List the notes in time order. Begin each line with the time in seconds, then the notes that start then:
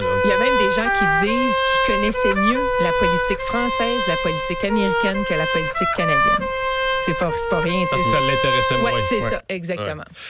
0.00 B4
0.83 G4
1.26 C5
2.14 B4
2.35 D5
2.54 B4
3.38 C5
4.68 A#4
5.14 C5
5.74 E5
5.98 D5
6.40 C5
7.28 A#4
7.67 C5